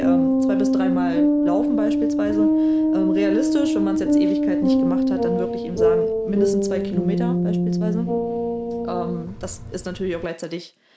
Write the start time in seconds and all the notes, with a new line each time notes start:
0.00 C4
1.12 D4
2.28 D#4
4.04 D4
4.62 C4
5.16 A#3
5.76 A3
6.35 G3
6.91 F3
8.07 A#3